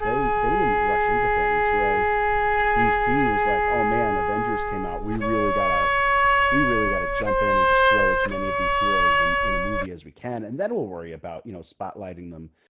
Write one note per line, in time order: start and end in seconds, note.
0.00 5.17 G#4
5.20 7.25 C#5
7.25 8.28 C5
8.29 9.85 C#5